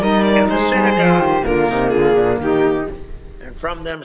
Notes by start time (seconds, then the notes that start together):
0.00 G3 D#4 A#4 D#5
0.22 D5
0.49 G#3 G#4 C5
0.74 G3
0.97 F3 F4
1.18 D#3 G4
1.40 A#3 F4 A#4
1.47 D3
1.70 C3 D#4
1.89 D3 F4 G#4
2.14 A#2 D4
2.39 D#3 D#4 G4